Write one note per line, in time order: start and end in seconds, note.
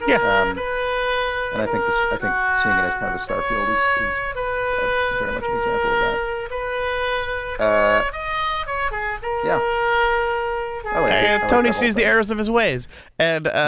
0.00 0.54 A#4
0.56 1.64 B4
1.65 2.19 A#4
2.20 3.27 F#4
3.27 4.35 C#5
4.35 5.41 B4
5.41 6.49 A#4
6.50 7.58 B4
7.59 8.12 C#5
8.12 8.66 D#5
8.66 8.91 C#5
8.91 9.18 G#4
9.22 10.84 A#4
10.84 11.92 G#4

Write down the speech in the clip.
Yeah. Um, and I think this, I think seeing it as kind of a starfield is is very much an example of that. Uh, yeah. Like Uh, like Tony that sees the errors of his ways and uh,